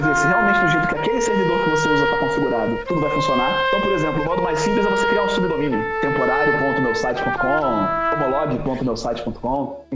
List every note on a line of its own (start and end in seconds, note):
0.00 0.94 F4
0.94 2.85 A#4
2.86 4.29 C5
4.30 5.70 A#4
5.70 7.13 A4
7.15 7.37 G4
7.37 7.61 F4
7.61 8.56 E4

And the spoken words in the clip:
ver se realmente do jeito que aquele servidor que você usa está configurado, tudo vai funcionar. Então, por exemplo, o modo mais simples é você criar um subdomínio temporário.meusite.com, homolog.meusite.com, em